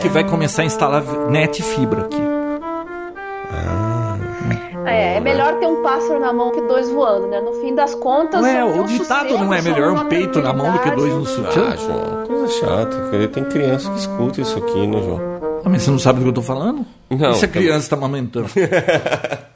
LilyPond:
\new Staff \with { instrumentName = "bassoon" } { \time 4/4 \tempo 4 = 115 g4 a4 d4 a4 | d'4 e'8 f'8 g'4 e'4 | f'4 f4 ais2~ | ais2.~ ais8 dis'8~ |
dis'2~ dis'8 d'4 c'8~ | c'8 b4 c'8 ais8 a4 ais8~ | ais8 c'4 cis'4 g4 a8 | ais8 ais,8 f8 dis8 f2 | }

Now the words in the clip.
que vai começar a instalar NET fibra aqui. É, é Bom, né? melhor ter um pássaro na mão que dois voando, né? No fim das contas. Ué, teu o ditado sossego, não é melhor um peito na mão do que dois no sutiã? ah, João, coisa chata. Tem criança que escuta isso aqui, né, João? Mas você não sabe do que eu tô falando? Não, E se a tá criança está amamentando?